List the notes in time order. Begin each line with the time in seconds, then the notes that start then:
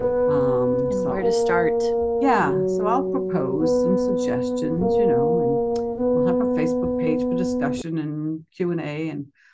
0.00 B3
1.21 A#3
2.40 F#3
3.59 B3
4.80 A#3
5.98 B3